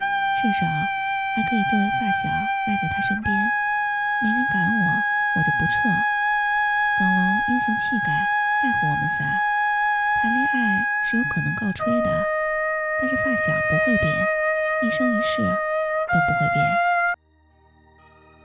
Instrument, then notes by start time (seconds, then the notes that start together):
trumpet
0.00 G5
3.21 G#5
11.79 D#5
16.08 F5